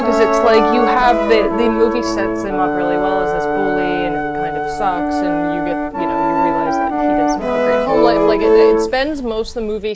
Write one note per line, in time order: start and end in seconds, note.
0.00 0.98 A3
0.00 0.50 C#4
0.00 0.49 C#5
0.00 0.51 E5
0.49 0.99 D4
0.49 0.73 D5
0.49 1.01 F#5
0.73 0.98 C#5
0.98 1.47 G#3
0.98 2.48 E4
0.98 1.52 B4
0.98 1.25 E5
1.25 1.49 D5
1.49 1.98 A3
1.49 7.41 A4
1.49 2.47 C#5
2.03 2.47 A2
2.47 4.93 D3
2.47 5.92 D4
2.47 5.91 F#5
4.95 5.92 D4
5.92 6.88 C#4
5.92 6.90 E4
5.92 6.65 A5
6.65 6.89 G5
6.88 7.36 D4
6.88 7.40 D4
6.88 7.38 F#5
7.36 7.86 G#3
7.36 7.89 B3
7.36 7.87 B4
7.36 7.87 E5
7.86 8.35 E3
7.86 8.89 E4
7.86 8.12 A4
7.86 8.36 D5
8.14 8.38 G#4
8.38 8.89 A3
8.38 8.87 A4
8.38 8.89 C#5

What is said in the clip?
because it's like you have the the movie sets him up really well as this bully, and it kind of sucks, and you get you know you realize that he doesn't have a great home life. Like it, it spends most of the movie